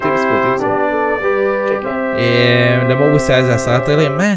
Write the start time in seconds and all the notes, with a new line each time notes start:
0.00 C4 E4 G4 C5
0.59 B3 D4 D5
0.90 A4
1.20 G3 G4 B4
1.81 C4 C5 E5
3.67 C#4